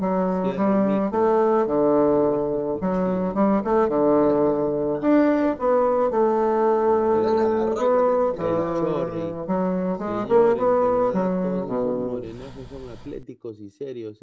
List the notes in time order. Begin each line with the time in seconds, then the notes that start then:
0.00 F#3
0.56 G3
1.11 A3
1.66 D3
2.81 F#3
3.34 G3
3.64 A3
3.88 D3
5.01 D4
5.59 B3
6.10 A3
7.77 B3
8.37 E3
9.47 F#3
9.98 G#3
10.28 A#3
10.57 B3
11.13 F#3
11.66 B2